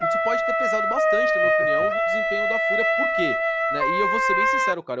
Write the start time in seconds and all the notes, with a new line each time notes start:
0.00 E5
0.95 D#5
1.90 E5
3.80 C5